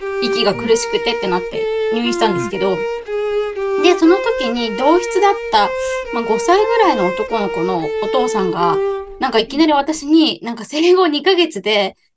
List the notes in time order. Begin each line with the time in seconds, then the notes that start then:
0.00 G4
0.52 A#4
1.52 A4
2.04 F4
2.51 A#4
3.05 G#4
3.55 G4
4.04 C5
4.54 A#4
5.55 C5
6.05 A#4
6.55 C5
7.28 A#4
7.81 A4
8.57 G4